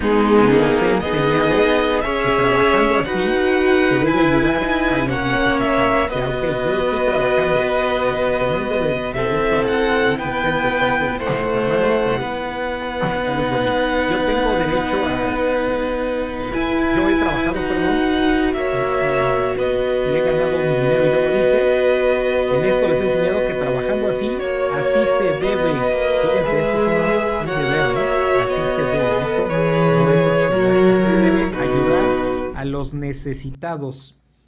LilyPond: <<
  \new Staff \with { instrumentName = "violin" } { \time 4/4 \tempo 4 = 59 gis'4 dis''4 e''4 fis''4 | gis''4 fis''8 e''8 dis''2~ | dis''4 e''8 fis''8 g''4 fis''4~ | fis''1~ |
fis''16 gis''4 fis''4 e''4 dis''8.~ | dis''1 | cis''4 dis''4 e''4 fis''8 e''8 | dis''4 cis''2 b'4 | }
  \new Staff \with { instrumentName = "violin" } { \time 4/4 dis'4 gis'4 cis''4 b'4~ | b'4 cis''4 b'2~ | b'4 a'4 b'4 c''4 | b'1~ |
b'2~ b'16 cis''4 b'8.~ | b'1 | cis''4 b'2 cis''4~ | cis''8 b'4. ais'4 fis'4 | }
  \new Staff \with { instrumentName = "viola" } { \time 4/4 b4 dis'4 gis'4 fis'4 | e'8 dis'8 cis'4 fis'2~ | fis'4 e'2.~ | e'4 dis'2.~ |
dis'16 e'4 fis'2~ fis'8.~ | fis'1~ | fis'2 gis'4 fis'4~ | fis'8 gis'16 a'16 gis'4 fis'8 e'8 dis'4 | }
  \new Staff \with { instrumentName = "cello" } { \time 4/4 gis8 ais8 b4 cis'4 dis'4 | e'4 ais4 b2~ | b4 c'4 b4 a4 | b1~ |
b16 e'4 dis'4 ais4 b8.~ | b1 | ais4 b8 ais8 gis4 ais4 | b4 e4 fis4 b,4 | }
>>